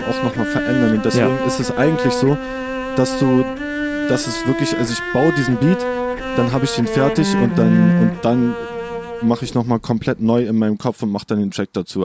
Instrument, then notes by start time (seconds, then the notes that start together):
cello
0.00 C4
0.36 D4
0.95 C4
1.61 B3
2.28 C4
3.57 D4
4.22 E4
4.88 F4
5.52 B3
6.19 C4
6.52 A#3
6.84 A3
7.17 G3
7.49 F3
8.13 A#3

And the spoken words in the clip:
auch nochmal verändern. Und deswegen ist es eigentlich so, dass du, dass es wirklich, also ich baue diesen Beat, dann habe ich den fertig und dann und dann mache ich nochmal komplett neu in meinem Kopf und mache dann den Track dazu.